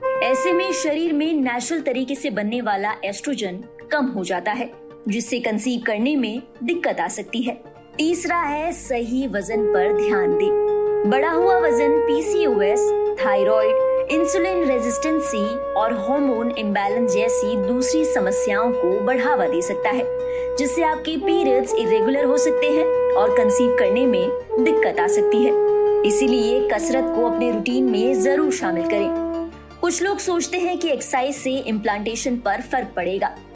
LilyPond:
\new Staff \with { instrumentName = "horn" } { \time 4/4 \tempo 4 = 65 c''4 ais'2.~ | ais'1~ | ais'2~ ais'16 gis'4.~ gis'16~ | gis'16 ais'4 gis'4 c''4 cis''8.~ |
cis''2~ cis''16 b'4.~ b'16~ | b'2. g'8 a'8 | b'2~ b'8 a'8 gis'4~ | gis'4 e'4 fis'4 e'4 | }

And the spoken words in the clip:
ऐसे में शरीर में नेचुरल तरीके से बनने वाला एस्ट्रोजन कम हो जाता है, जिससे कंसीव करने में दिक्कत आ सकती है। तीसरा है सही वज़न पर ध्यान दे। बढ़ा हुआ वज़न पीसीओएस थायराइड इंसुलिन रेजिस्टेंसी और हार्मोन इम्बैलेंस जैसी दूसरी समस्याओं को बढ़ावा दे सकता है। जिससे आपके पीरियड्स इरेगुलर हो सकते हैं और कंसीव करने में दिक्कत आ सकती है। इसीलिए कसरत को अपने रूटीन में ज़रूर शामिल करें। कुछ लोग सोचते हैं कि एक्सरसाइज से इम्प्लांटेशन पर फ़र्क पड़ेगा।